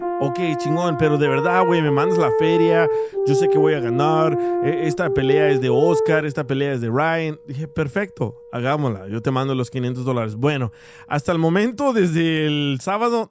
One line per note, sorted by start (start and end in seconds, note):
0.00 1.23 F4
1.23 1.85 A#4
1.86 3.11 A4
3.12 3.75 G4
3.75 5.00 F4
5.02 5.64 G4
5.64 6.26 A4
6.26 12.80 A#4